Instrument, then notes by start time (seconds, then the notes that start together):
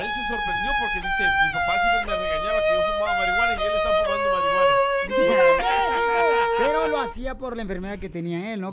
violin
0.00 G#5
1.03 G5
1.53 F5
2.07 D#5
3.06 F5
3.57 D#5
4.05 C#5
5.09 C5
5.60 A#4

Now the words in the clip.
él se sorprendió porque dice, mi papá siempre me regañaba que yo fumaba marihuana y él está fumando marihuana. ¡Viva México! Pero lo hacía por la enfermedad que tenía él, ¿no?